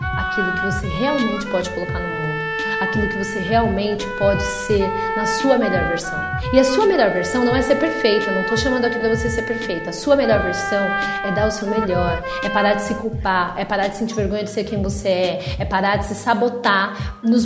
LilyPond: \new Staff \with { instrumentName = "oboe" } { \time 4/4 \tempo 4 = 147 fis'2 cis''4. b'8 | a'1~ | a'4.~ a'16 b'2 a'16~ | a'4.~ a'16 g'4 fis'4 b'16~ |
b'8. a'2.~ a'16~ | a'1~ | a'4 g'2.~ | g'8 a'8 b'4 c''2 | }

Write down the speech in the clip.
aquilo que você realmente pode colocar no mundo aquilo que você realmente pode ser na sua melhor versão. E a sua melhor versão não é ser perfeita, não estou chamando aqui para você ser perfeita. A sua melhor versão é dar o seu melhor, é parar de se culpar, é parar de sentir vergonha de ser quem você é, é parar de se sabotar nos